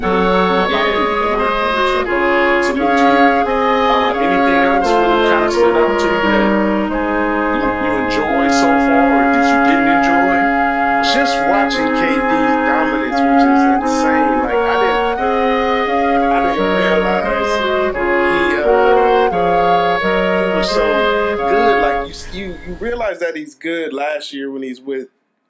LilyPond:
<<
  \new Staff \with { instrumentName = "flute" } { \time 4/4 \tempo 4 = 87 fis''4 dis''2 cis''4 | f''4 gis''4 f''4. dis''8 | cis''2 c''2 | f''1~ |
f''4 gis''2 f''8 fis''8 | gis''4 fis''2 f''4 | dis''2 cis''4 fis''4 | f''4 dis''2 f''4 | }
  \new Staff \with { instrumentName = "oboe" } { \time 4/4 cis''2 c''4 gis'4 | cis''4 dis''4 cis''4 c''4 | ais'2 gis'2~ | gis'1~ |
gis'1~ | gis'4 cis''4 dis''4. cis''8~ | cis''4 c''4 gis'4 ais'8 c''8 | cis''2 c''4 cis''4 | }
  \new Staff \with { instrumentName = "clarinet" } { \time 4/4 a'4 gis'4. fis'8 f'4 | gis'2. f'4~ | f'4 dis'2. | cis'1~ |
cis'4 dis'8 cis'16 dis'4~ dis'16 cis'4 | dis'4 ais'4 gis'2 | ais'4 gis'8 fis'8 f'4 fis'4 | gis'4 ais'4 gis'2 | }
  \new Staff \with { instrumentName = "bassoon" } { \time 4/4 fis4 gis2 cis4 | cis'4 c'4 cis'4 a4 | ais8 gis8 g4 gis4 gis,4 | cis1 |
cis'4 c'2 cis'4 | c'4 ais4 c'4 cis'4 | fis4 gis4 cis4 ais4 | f4 fis4 gis4 cis4 | }
>>